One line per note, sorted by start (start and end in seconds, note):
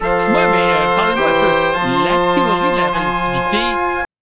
0.00 1.15 F3
0.00 1.16 A4
0.00 4.05 C5
0.00 1.15 F5
1.15 1.74 E3
1.15 1.73 G4
1.15 1.74 G5
1.73 3.50 F3
1.73 4.05 F4
1.73 2.90 A5
2.92 4.05 G#5
3.50 4.05 F4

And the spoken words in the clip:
Dis-moi, mais euh, parlez-moi un peu. La théorie de la relativité